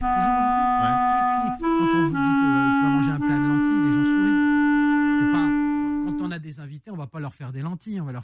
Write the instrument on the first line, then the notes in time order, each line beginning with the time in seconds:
clarinet
0.00 B3
1.59 E4
2.10 C#4
3.17 D4